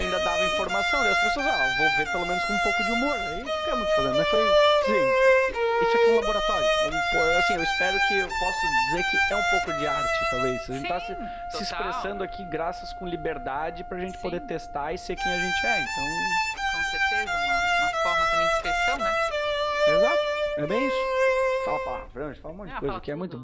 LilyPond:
\new Staff \with { instrumentName = "violin" } { \time 4/4 \tempo 4 = 87 dis''4 f''4 g''4 f''4~ | f''4 dis''4 d''4 c''4 | ais'4 dis''4 f''4 g''4 | a''4 g''8 f''8 e''4. f''8~ |
f''1~ | f''2 g''4 a''4 | g''4 f''4 e''4 f''8 e''8 | d''2 c''2 | }